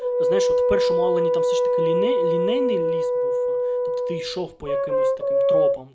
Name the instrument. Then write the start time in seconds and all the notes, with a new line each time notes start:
horn
0.00 B4
4.65 C#5
4.89 C5
5.19 C#5